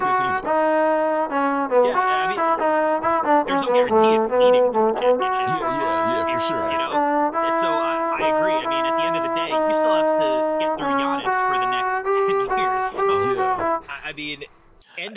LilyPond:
\new Staff \with { instrumentName = "trombone" } { \time 4/4 \tempo 4 = 139 fis'4 dis'2 cis'4 | b8 fis'4 e'8 dis'4 e'8 d'8 | cis'8 b8 a4 b4 a8 b8 | fis'4 e'2. |
d'4 e'2 dis'4 | e'2 dis'2~ | dis'4 cis'4 fis'2 | g'4 fis'4 g'4 fis'8 e'8 | }